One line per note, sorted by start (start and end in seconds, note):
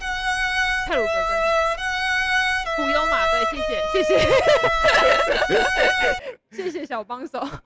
0.00 0.88 F#5
0.93 1.77 E5
1.77 2.65 F#5
2.65 3.53 E5
3.56 4.42 D#5
4.42 5.30 E5
5.33 6.19 F#5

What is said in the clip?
泰鲁格跟什么？普悠玛，对，谢谢，谢谢，谢谢小帮手。